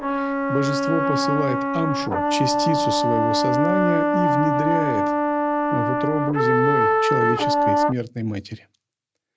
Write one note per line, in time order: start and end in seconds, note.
0.00 2.11 C#4
2.12 6.33 D4
6.34 7.39 A4
7.39 7.91 D4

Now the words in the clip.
Божество посылает амшу, частицу своего сознания, и внедряет в утробу земной человеческой смертной матери.